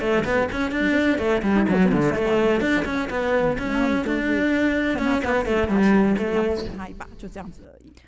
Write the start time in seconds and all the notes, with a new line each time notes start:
0.00 A3
0.24 B3
0.52 C#4
0.71 D4
1.18 A3
1.42 G3
1.69 F#3
1.92 D3
2.14 A3
2.60 D4
2.85 C#4
3.09 B3
3.58 C#4
4.06 D4
4.98 C#4
5.24 B3
5.45 A3
5.68 G3
6.17 A3